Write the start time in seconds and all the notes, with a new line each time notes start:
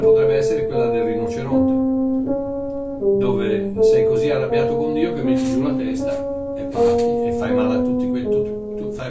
0.00 A3
0.72 A#3
1.49 C4
2.26 C#4
3.00 G3
3.76 A3
4.49 A#3
5.23 C4
5.98 C#4
6.75 A#3
7.48 B3
8.23 G#3